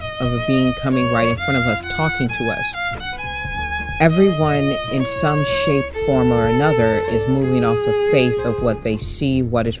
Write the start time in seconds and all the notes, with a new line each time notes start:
0.00 D#5
0.91 C#5
1.37 F5
1.82 F#5
2.28 G#5
2.73 F5
3.00 F#5
3.18 G#5
4.09 D#5
4.99 C#5
5.93 A4
7.42 G#4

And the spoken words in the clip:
of a being coming right in front of us talking to us. Everyone in some shape form or another is moving off of faith of what they see what is